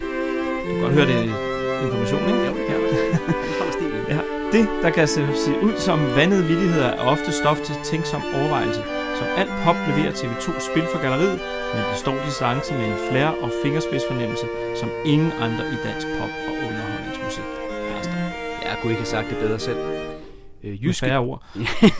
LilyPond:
<<
  \new Staff \with { instrumentName = "violin" } { \time 4/4 \tempo 4 = 95 c''4. d''8 e''4 d''4 | c''4 b'4 a'2~ | a'4 d''4 e''4 fis''4 | a''2 g''4 f''4 |
e''4. f''8 g''4 e''4 | f''4 d''2. | g''1 | f''2. dis''4 | }
  \new Staff \with { instrumentName = "violin" } { \time 4/4 g'4 a'8 b'8 c''4 b'4 | a'4 g'2 fis'4 | e'4 fis'4 a'2~ | a'4 d''2 b'4 |
c''2 d''4 c''4~ | c''4 ais'2.~ | ais'2. c''4~ | c''4 ais'4. gis'8 g'4 | }
  \new Staff \with { instrumentName = "viola" } { \time 4/4 e'4 f'4 g'4. f'8 | e'4 d'2. | cis'4 d'4 e'4 d'4~ | d'4 f'4 d'4 g'4~ |
g'1 | f'1 | dis'1~ | dis'2 d'4 ais4 | }
  \new Staff \with { instrumentName = "cello" } { \time 4/4 c'4 f4 c4 g4 | a4 b8 c'8 d'2 | a4 b4 cis'4 d'4 | d4 d'4 b4 g4 |
c'2 b4 c'8 ais8 | a4 ais2 ais,4 | dis2 dis'8 d'8 c'8 ais8 | gis8 f8 ais4 ais,4 dis4 | }
>>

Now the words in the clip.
Du kan godt høre, det er information, ikke? Jo, det kan Ja. jeg godt. Han holder stilen. Ja, det, der kan se, se ud som vandede vittigheder, er ofte stof til tænksom overvejelse. Som alt pop leverer TV2 spil for galleriet, men de står distancen med en flær og fingerspidsfornemmelse, som ingen andre i dansk pop og underholdningsmusik. Basta. Jeg kunne ikke have sagt det bedre selv. Øh, Med Jyske, færre ord.